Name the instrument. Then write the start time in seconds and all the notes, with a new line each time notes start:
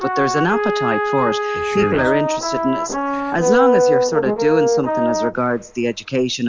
trombone
0.00 F#4
0.49 G#4
1.96 D#4
2.41 E4
2.92 C#4
3.38 B3
4.11 A#3
4.24 G#3
4.34 A#3
4.85 D#4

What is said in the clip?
but there's an appetite for it. sure people is. are interested in this. As long as you're sort of doing something as regards the education